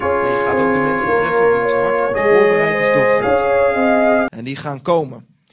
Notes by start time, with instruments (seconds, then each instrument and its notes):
0.00 tuba C#4, trombone F4, horn G#4, trumpet C#5
0.51 tuba C4
1.07 tuba A#3, horn A#4
1.62 horn C#5
2.14 tuba G#3, trombone G#4, trumpet D#5
2.71 horn C5
3.21 tuba C#4, horn C#5, trumpet F5
3.73 tuba C4, horn D#5